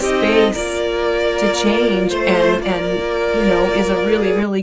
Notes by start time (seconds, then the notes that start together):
0.00 C4 D#4 G4 D#5
0.25 A4
0.53 A#3 F4 A#4 D5
2.09 A3 C5
2.60 A#3 A#4 D5
4.19 G#4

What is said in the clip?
space to change and and you know is a really really